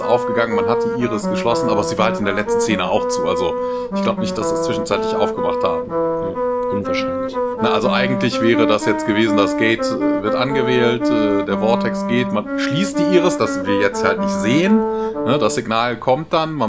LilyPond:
\new Staff \with { instrumentName = "bassoon" } { \time 4/4 \tempo 4 = 123 b4 ais4 gis8 fis8 e4 | fis8 gis8 ais8 fis8 b2 | g8 fis8 e4 a4 b4 | e4 b4 c'4 b8 a8 |
g4 c'8 d'8 dis'4 d'4 | c'8 d'8 c'8 a4 d'4 g8~ | g4. cis'4 d'4 cis'8 | b8 a8 g4 a4 d4 | }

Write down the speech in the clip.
aufgegangen, man hat die Iris geschlossen, aber sie war halt in der letzten Szene auch zu. Also ich glaube nicht, dass sie es zwischenzeitlich aufgemacht haben. Ja. Unwahrscheinlich. Na, also eigentlich wäre das jetzt gewesen, das Gate äh, wird angewählt, äh, der Vortex geht, man schließt die Iris, das wir jetzt halt nicht sehen. Ne, das Signal kommt dann, man